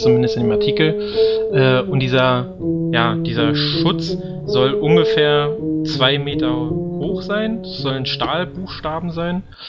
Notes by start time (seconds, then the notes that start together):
0.00 A3
0.37 G#3
1.13 A3
1.49 G3
1.85 F#3
2.59 E3
3.35 D3
3.73 E3
4.06 F#3
4.46 G#3
4.85 A3
5.58 D#3
5.92 C#3
6.31 D#3
6.69 F3
7.07 F#3
7.78 C#3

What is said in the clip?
zumindest in dem Artikel. Äh, und dieser, ja, dieser Schutz soll ungefähr zwei Meter hoch sein. Sollen Stahlbuchstaben sein.